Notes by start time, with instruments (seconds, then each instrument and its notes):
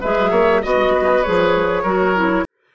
0.00 bassoon G#3, clarinet G#4, oboe B4, flute E5
0.30 bassoon A#3, oboe C#5
0.62 bassoon B3, clarinet F#4, oboe D#5, flute D#5
0.94 oboe B4
1.23 bassoon F3, clarinet G#4, flute C#5
1.82 bassoon F#3, clarinet F#4, oboe A#4
2.15 clarinet E4